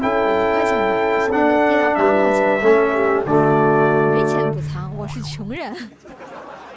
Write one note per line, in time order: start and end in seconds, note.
0.00 1.31 C#4
0.00 1.29 E4
0.00 1.96 A4
0.00 1.31 G5
1.31 1.96 D4
1.31 2.61 D4
1.31 1.94 F#5
1.94 2.61 G3
1.94 2.62 B4
1.94 3.23 E5
2.61 3.25 A3
2.61 3.26 C#4
2.61 2.94 A4
2.94 3.26 G4
3.25 4.54 D3
3.25 4.56 A3
3.25 4.55 F#4
3.25 4.55 D5